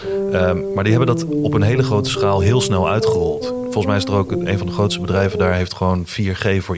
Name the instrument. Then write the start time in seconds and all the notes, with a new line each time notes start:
tuba
0.03 G3
0.85 E3
1.26 D3
1.71 C3
2.14 G3
2.98 A3
3.40 B3
3.83 C4
4.29 F3
5.11 A#3
5.30 G#3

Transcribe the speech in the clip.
Ehm, maar die hebben dat op een hele grote schaal heel snel uitgerold. Volgens mij is er ook een van de grootste bedrijven daar heeft gewoon 4G voor